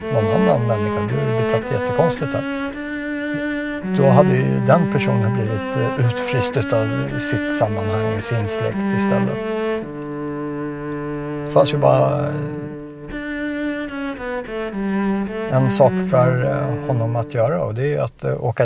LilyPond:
\new Staff \with { instrumentName = "cello" } { \time 4/4 \tempo 4 = 110 a4 gis4 a4 b4 | cis'4 d'2 fis4 | g2 c'4 b4 | cis'4 d'4 a4 ais8 a8 |
g4 a4 d2~ | d1 | d'4. cis'8 b8 a8 g4 | a8 g8 fis8 e8 d2 | }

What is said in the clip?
någon annan människa. Du har ju betett dig jättekonstigt här. Då hade ju den personen blivit eh, utfryst av sitt sammanhang, sin släkt istället. Det fanns ju bara eh, en sak för eh, honom att göra och det är att eh, åka